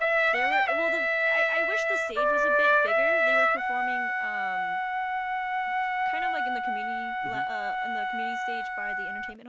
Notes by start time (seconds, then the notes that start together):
0.00 E5
0.34 F#5
0.51 G5
0.67 E5
2.16 D5
2.87 E5
3.57 F#5